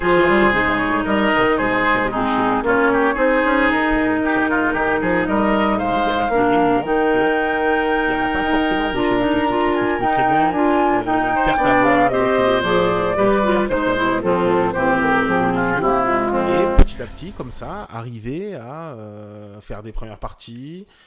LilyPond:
<<
  \new Staff \with { instrumentName = "flute" } { \time 4/4 \tempo 4 = 114 c''4. cis''8 dis''4 c''4 | gis'4 cis''4 c''4 ais'4~ | ais'2 dis''4 f''4~ | f''4 g''2.~ |
g''4 ais''4. gis''8 g''4 | gis''4 g''4. f''8 dis''4 | d''2 c''4 a'4 | c''8 ais'8 gis'4 g'8 f'4. | }
  \new Staff \with { instrumentName = "oboe" } { \time 4/4 gis'2 ais'4 gis'4 | dis'4 f'8 g'8 gis'2 | g'8 f'8 g'8 gis'8 ais'4 c''4 | ais'1~ |
ais'1~ | ais'4. c''8 d''4 c''4~ | c''4 b'4 c''4 c'4 | g'4. f'8 e'4 c'4 | }
  \new Staff \with { instrumentName = "clarinet" } { \time 4/4 f'4 dis'2. | c'4 cis'4 dis'2~ | dis'1 | d'4 dis'2.~ |
dis'4 f'8 dis'8 f'4 dis'4 | f'4 dis'4 d'4 g'4 | gis'4 g'8 f'8 dis'8 e'8 f'4 | c'2 ais8 gis4. | }
  \new Staff \with { instrumentName = "bassoon" } { \time 4/4 f8 g8 gis4 g8 dis8 gis4~ | gis4 ais4 c'8 cis'8 dis'4~ | dis'4 dis8 f8 g4 gis4 | ais4 dis2. |
dis'4 d'2 dis'4 | d'4 dis'4 b4 c'4 | f4 g4 gis4 f4 | e4 f4 c4 f,4 | }
>>